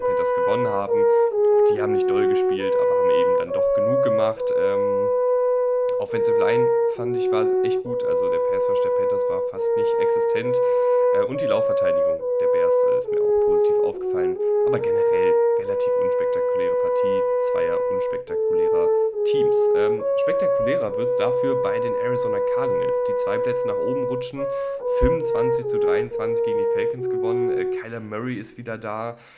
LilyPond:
\new Staff \with { instrumentName = "horn" } { \time 4/4 \tempo 4 = 69 b'4 ais'8 gis'8 fis'4 b'4 | cis''4 b'2 ais'4 | fis'4 b'2 ais'4 | b'4 cis''4 b'4 gis'4 |
fis'8 gis'8 ais'4 b'2~ | b'4 a'4 gis'4 cis''4 | b'1 | cis''8 b'8 ais'8 gis'8 ais'4 fis'4 | }